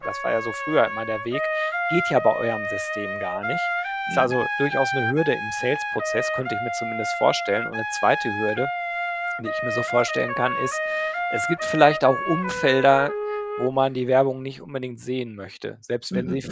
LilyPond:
\new Staff \with { instrumentName = "trumpet" } { \time 4/4 \tempo 4 = 140 cis''2. dis''4 | f''4 dis''2. | f''4 g''4 gis''4 g''4 | gis''2 dis''4 f''4~ |
f''2 gis''2 | f''2 dis''4 f''8 dis''8 | cis''4 dis''4 f''4 dis''4 | cis''4 b'4 ais'8 gis'4. | }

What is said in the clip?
Das war ja so früher immer der Weg, geht ja bei eurem System gar nicht. Ist mhm. also durchaus eine Hürde im Sales-Prozess, könnte ich mir zumindest vorstellen. Und eine zweite Hürde, die ich mir so vorstellen kann, ist, es gibt vielleicht auch Umfelder, wo man die Werbung nicht unbedingt sehen möchte, selbst wenn sie mhm.